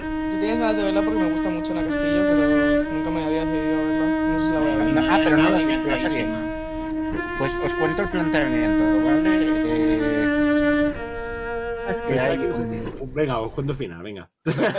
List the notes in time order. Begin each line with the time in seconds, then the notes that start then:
0.00 D#4
1.89 D4
2.84 D#4
7.16 F4
8.11 D#4
9.99 D4
10.95 A#3